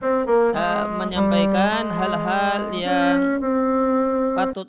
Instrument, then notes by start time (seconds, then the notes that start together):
bassoon
0.01 C4
0.26 A#3
0.53 G#3
1.15 G3
1.69 G#3
2.84 C#4
3.40 C4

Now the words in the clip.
uh, menyampaikan hal-hal yang patut